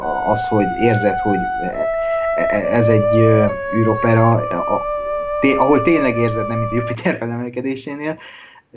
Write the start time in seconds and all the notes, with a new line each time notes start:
0.00 F#5
1.72 E5
2.60 D5
3.47 C#5
4.35 D5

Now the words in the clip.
az, hogy érzed, hogy ez egy ö, űropera, a, té, ahol tényleg érzed, nem mint a Jupiter felemelkedésénél,